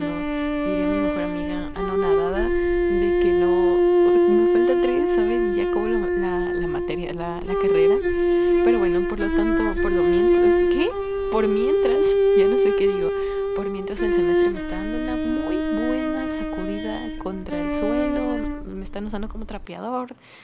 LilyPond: \new Staff \with { instrumentName = "viola" } { \time 4/4 \tempo 4 = 103 d'2. g'4 | f'1~ | f'1~ | f'8. g'4 f'2 e'16~ |
e'8. f'2 g'4~ g'16~ | g'1 | f'4 dis'2.~ | dis'2 d'2 | }